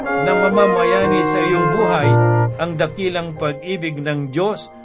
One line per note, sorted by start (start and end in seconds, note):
0.00 0.50 C#4
0.00 0.27 C#4
0.00 0.52 G#4
0.00 0.54 F5
0.27 0.51 D#4
0.51 1.00 A#3
0.51 1.01 F4
0.51 1.52 A#4
0.57 0.75 D#5
0.75 1.00 C#5
1.01 1.51 D#3
1.01 1.51 F#4
1.01 2.01 C5
1.52 2.01 F3
1.52 1.77 F4
1.52 2.00 A4
1.79 2.01 D#4
2.00 2.50 A#2
2.00 2.50 D4
2.00 2.50 F4
2.00 2.51 A#4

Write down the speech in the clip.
na mamamayani sa iyong buhay ang dakilang pag-ibig ng Diyos